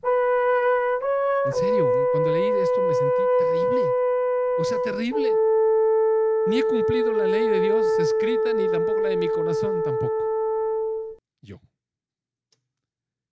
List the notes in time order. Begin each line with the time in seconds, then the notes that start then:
0.03 B4
1.01 C#5
1.53 B4
5.11 A4